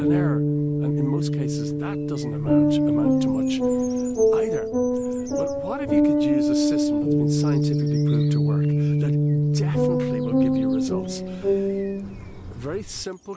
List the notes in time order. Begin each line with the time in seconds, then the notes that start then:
0.00 D3
2.47 D4
3.03 C4
3.59 B3
4.16 A3
4.72 B3
5.30 C#4
5.88 D4
7.02 D3
9.74 B3
10.31 C4
10.88 F#3
11.42 G3